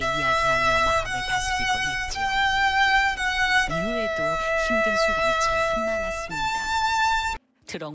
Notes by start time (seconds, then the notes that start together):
0.00 E5
1.05 F#5
2.14 G5
3.16 F#5
3.69 E5
6.30 A5